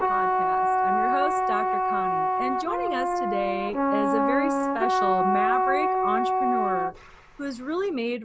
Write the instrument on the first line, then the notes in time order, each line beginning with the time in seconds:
trombone
0.00 F#4
2.65 F4
3.72 C#4
4.79 F#4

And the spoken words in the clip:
Podcast. I'm your host, Dr. Connie, and joining us today is a very special maverick entrepreneur who has really made